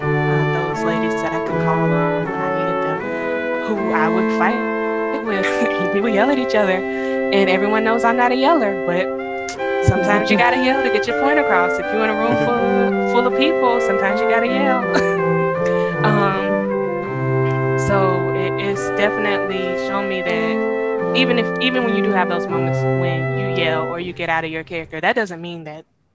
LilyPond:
<<
  \new Staff \with { instrumentName = "trumpet" } { \time 4/4 \tempo 4 = 80 d''4 cis''4 b'4 a'4 | b'4 c''2 d''4 | e''1~ | e''16 f''8 g''4 a''8 g''8 f''4 g''16~ |
g''4~ g''16 f''8 e''4 f''8 e''8 d''16~ | d''16 c''8 d''4. c''4.~ c''16~ | c''4 d''4 e''2 | d''2 e''2 | }
  \new Staff \with { instrumentName = "horn" } { \time 4/4 a'2 gis'4 fis'4 | e'2 a'4 g'4~ | g'1~ | g'8. c''2 d''4~ d''16~ |
d''8. c''8 b'8 c''2 b'16~ | b'16 c''4 b'16 a'16 b'4 g'4~ g'16~ | g'2. a'4~ | a'4 g'2. | }
  \new Staff \with { instrumentName = "horn" } { \time 4/4 fis'4 e'4. d'8 cis'4 | b4 a4 e'4 d'4 | c'1~ | c'8. g'8 e'8 f'8 g'8 a'4 d'16~ |
d'8. g'2 a'8 e'8 g'16~ | g'8. a'8 f'8 d'8 g'16 f'16 e'4~ e'16~ | e'4 d'4 c'2~ | c'4 b4 c'4 b4 | }
  \new Staff \with { instrumentName = "double bass" } { \time 4/4 d4 a4 e4 fis4 | gis4 a2 b4 | c'1~ | c'8. e'8 c'8 f'8 e'8 d'8 c'8 b16~ |
b16 a8 g4 c'8 ais8 a8 g8 f16~ | f16 e8 f8 d8 g4 c4~ c16~ | c4 b4 c'4 a4 | f4 g4 c2 | }
>>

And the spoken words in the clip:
uh, those ladies that I could call on when I needed them, uh, who I would fight with. we would yell at each other, and everyone knows I'm not a yeller, but sometimes you gotta yell to get your point across. If you're in a room full of, full of people, sometimes you gotta yell. um, so it, it's definitely shown me that even if even when you do have those moments when you yell or you get out of your character that doesn't mean that